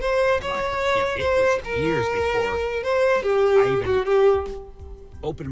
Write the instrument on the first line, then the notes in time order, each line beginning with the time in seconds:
violin
0.00 C5
0.41 C#5
1.19 C5
1.64 A#4
2.83 C5
3.22 G4
3.85 F#4
4.05 G4